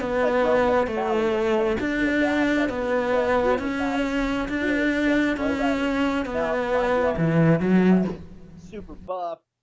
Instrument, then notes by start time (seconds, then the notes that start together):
cello
0.00 B3
0.87 A3
1.80 D4
2.69 B3
3.58 C#4
4.48 D4
5.36 C#4
6.25 B3
7.17 E3
7.59 F#3